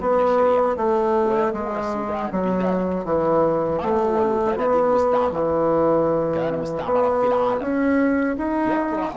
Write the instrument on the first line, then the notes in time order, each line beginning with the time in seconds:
bassoon
0.00 B3
0.76 A3
1.53 G#3
2.32 F#3
3.04 E3
3.81 A3
4.55 B3
5.31 E3
6.84 B3
7.60 C#4
8.37 D#4